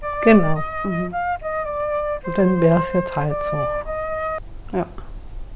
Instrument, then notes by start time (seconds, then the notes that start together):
flute
0.01 D5
0.55 D#5
1.11 F5
1.41 D#5
1.64 D5
2.23 C5
3.28 D5
3.84 D#5